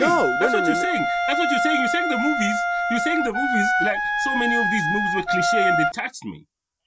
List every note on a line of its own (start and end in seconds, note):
0.00 3.30 F5
3.33 3.92 F#5
3.92 5.24 G#5
5.26 5.92 F5